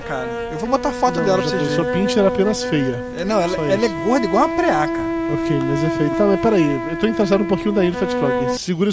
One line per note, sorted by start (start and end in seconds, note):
0.00 0.66 A#3
0.66 3.29 B3
3.29 7.91 E4
7.92 8.57 B3